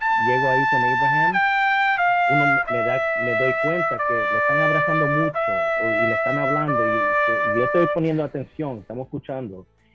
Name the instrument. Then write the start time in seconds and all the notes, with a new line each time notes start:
trumpet
0.00 A5
1.33 G5
1.97 F5
2.66 E5
3.98 D5
5.34 E5
6.67 D5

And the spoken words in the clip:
llego ahí con Abraham, uno me, da, me doy cuenta que lo están abrazando mucho y le están hablando y, yo estoy poniendo atención, estamos escuchando.